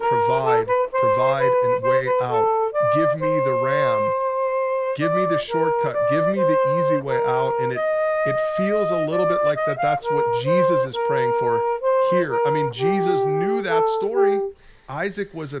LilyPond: \new Staff \with { instrumentName = "saxophone" } { \time 4/4 \tempo 4 = 132 ais'4 a'8 b'8 c''4 b'4 | c''8 b'8 a'4 d''4 c''4~ | c''2. d''4 | ais'4 d''4 c''4. ais'8~ |
ais'4 dis''2. | d''4 dis''8 f''8 ais'4 c''4 | ais'2 c''4 ais'4 | g'2 a'4 g'4 | }